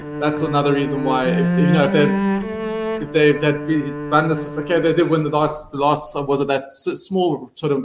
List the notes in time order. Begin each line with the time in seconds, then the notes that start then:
0.00 D3
1.24 F3
1.83 G3
2.41 A3
3.02 D3